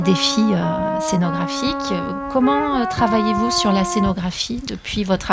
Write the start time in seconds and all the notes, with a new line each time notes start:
0.00 C#4
0.61 D#4
1.21 C#4
2.40 G#4
2.71 F#4
2.97 F4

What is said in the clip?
défi euh, scénographique. Comment euh, travaillez-vous sur la scénographie depuis votre